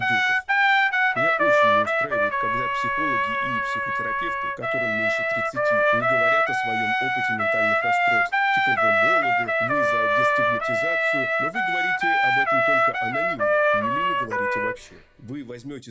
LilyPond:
\new Staff \with { instrumentName = "trumpet" } { \time 4/4 \tempo 4 = 130 fis''4 g''4 fis''8 e''8 d''4 | e''8 d''8 cis''2.~ | cis''2 e''2 | d''4 e''4 fis''2 |
e''4 f''4 g''4 e''4 | f''8 e''8 d''2 e''4~ | e''4 fis''4 g''4 e''4 | fis''8 e''8 d''4 cis''4 b'4 | }